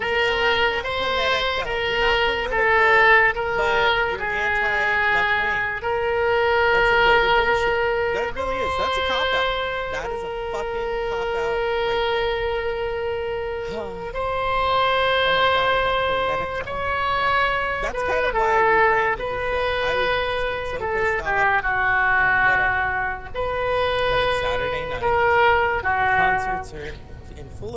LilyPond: \new Staff \with { instrumentName = "oboe" } { \time 4/4 \tempo 4 = 72 ais'4 c''4 ais'4 a'4 | ais'4 gis'2 ais'4~ | ais'2 c''2 | ais'1~ |
ais'4 c''2. | cis''4. b'8 a'4 b'4~ | b'4 a'8 g'8 fis'2 | b'2 ais'4 fis'4 | }